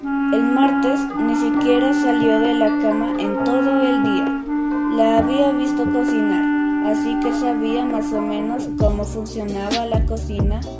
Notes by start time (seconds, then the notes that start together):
0.00 C#4
1.12 D4
3.32 C#4
4.43 D4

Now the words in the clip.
El martes ni siquiera salió de la cama en todo el día. La había visto cocinar así que sabía más o menos cómo funcionaba la cocina